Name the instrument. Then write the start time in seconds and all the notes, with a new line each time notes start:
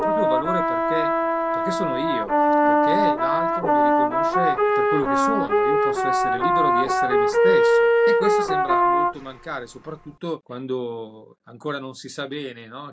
trombone
0.00 D#4
0.44 E4
2.28 D4
3.17 E4
3.65 D4
4.11 E4
4.33 F#4
4.57 G#4
5.04 C#4
5.49 G#4
5.95 F#4
6.40 F4
6.87 F#4
7.10 G#4
7.33 A#4
8.22 G#4
8.48 F#4
8.68 F4